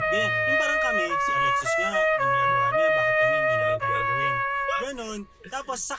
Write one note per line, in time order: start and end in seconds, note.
0.00 1.08 D#5
1.09 1.63 C#5
1.65 1.92 E5
1.92 2.18 D#5
2.18 2.71 C#5
2.71 3.79 D#5
3.80 4.88 C#5